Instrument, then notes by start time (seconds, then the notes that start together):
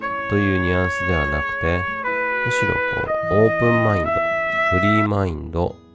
trumpet
0.00 C#5
2.03 B4
3.06 D#5
4.04 E5